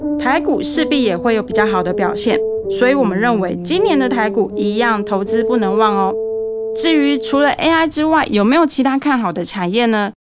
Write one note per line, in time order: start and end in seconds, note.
0.00 0.73 D4
0.73 1.48 B3
1.49 1.85 A3
1.85 2.23 G#3
2.25 2.62 A3
2.63 2.98 G3
2.98 3.73 F3
3.74 4.49 G3
4.49 5.24 G#3
5.25 7.50 A3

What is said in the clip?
台股势必也会有比较好的表现。所以，我们认为今年的台股一样投资不能忘哦。至于除了 AI 之外，有没有其他看好的产业呢？